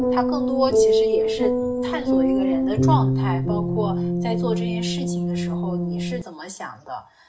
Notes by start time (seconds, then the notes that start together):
0.00 B3
0.70 A3
1.38 B3
2.05 C4
2.76 C3
3.45 F3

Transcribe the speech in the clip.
他更多其实也是探索一个人的状态，包括在做这件事情的时候你是怎么想的。